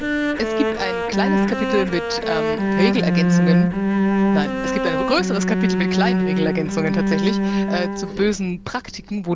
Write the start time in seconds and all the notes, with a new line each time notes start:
0.00 D4
0.38 A3
0.75 A#3
1.12 G3
1.50 C4
1.88 A#3
2.22 A3
2.58 G3
2.96 F3
3.72 G3
4.44 C4
5.18 F#3
6.68 G3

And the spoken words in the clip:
es gibt ein kleines Kapitel mit ähm, Regelergänzungen. Nein, es gibt ein größeres Kapitel mit kleinen Regelergänzungen tatsächlich äh, zu bösen Praktiken, wo